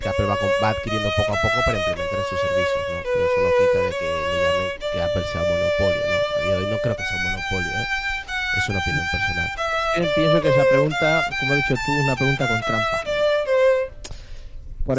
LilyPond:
\new Staff \with { instrumentName = "violin" } { \time 4/4 \tempo 4 = 138 cis''2 dis''4 e''4 | dis''8 cis''2~ cis''8 b'4~ | b'4 cis''2 d''4~ | d''1 |
fis''4 g''2 fis''4 | g''2 e''4 d''4 | c''4 f''4 g''4 a''4 | g''8 f''8 e''4 d''4 c''4 | }